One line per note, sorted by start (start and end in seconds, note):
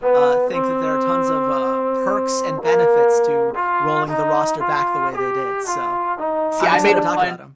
0.02 0.52 B3
0.52 2.62 C4
2.62 3.54 A#3
3.55 4.07 F4
4.08 4.60 D#4
4.60 5.12 F4
5.14 5.66 G4
5.66 6.18 F4
6.18 6.69 D#4
6.69 7.22 D4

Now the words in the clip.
Uh, think that there are tons of uh, perks and benefits to rolling the roster back the way they did. So, See, I made a pun.